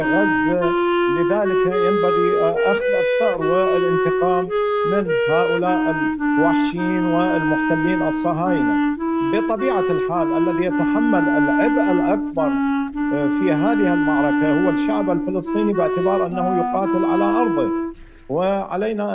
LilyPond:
\new Staff \with { instrumentName = "clarinet" } { \time 4/4 \tempo 4 = 107 dis'4 f'4. fis'8 gis'4~ | gis'8 ais'8 b'4 fis'2 | gis'4 ais'4 dis'4 d'4 | dis'2. d'4 |
e'4 fis'4 e'4 d'4~ | d'2 cis'4 d'4~ | d'2.~ d'8 e'8 | fis'4 b4 e'2 | }